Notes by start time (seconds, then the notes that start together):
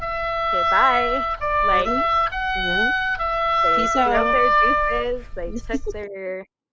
0.00 E5
1.40 D5
1.84 E5
2.31 F#5
3.18 E5
4.13 D5